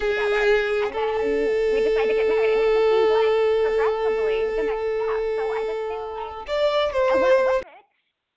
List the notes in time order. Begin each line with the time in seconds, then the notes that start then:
0.00 G#4
0.92 A4
6.47 D5
6.92 C5